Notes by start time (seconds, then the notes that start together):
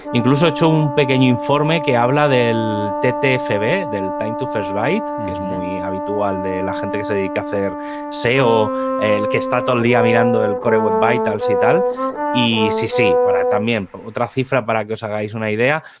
0.00 D4
8.32 C4
9.85 B3
10.63 A3
11.38 B3
11.94 C4
12.13 D4
12.53 A3
12.88 B3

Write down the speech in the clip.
Incluso he hecho un pequeño informe que habla del TTFB, del Time to First Byte, que es muy habitual de la gente que se dedica a hacer SEO, el que está todo el día mirando el Core Web Vitals y tal. Y sí, sí, para también, otra cifra para que os hagáis una idea,